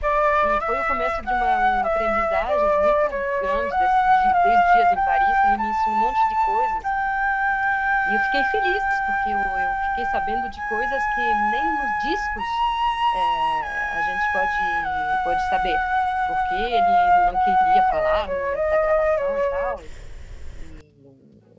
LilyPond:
\new Staff \with { instrumentName = "flute" } { \time 4/4 \tempo 4 = 97 d''4 e''4 fis''4 e''4 | d''4 cis''4 fis''4 f''4 | g''4 a''2 g''4~ | g''1~ |
g''4 gis''2. | ais''2 gis''2 | fis''2. f''4 | fis''4 dis''8 cis''8 dis''4 cis''4 | }